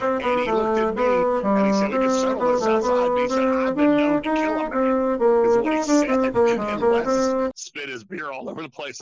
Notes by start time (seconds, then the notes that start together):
0.00 C4
0.22 B3
0.45 A3
0.95 B3
1.42 G3
1.90 C4
2.38 B3
2.60 A3
2.81 B3
3.28 C4
3.75 D4
4.24 D#4
4.72 C4
5.18 A#3
5.63 D#4
5.86 D4
6.07 C4
6.34 A#3
6.56 G#3
6.79 A#3
7.03 C4